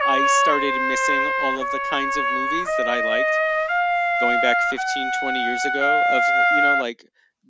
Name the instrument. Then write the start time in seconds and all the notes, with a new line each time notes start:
trumpet
0.00 C#5
0.52 C5
1.59 C#5
2.65 D#5
3.68 F5
4.76 F#5
5.80 F5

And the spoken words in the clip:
I started missing all of the kinds of movies that I liked going back 15, 20 years ago of, you know, like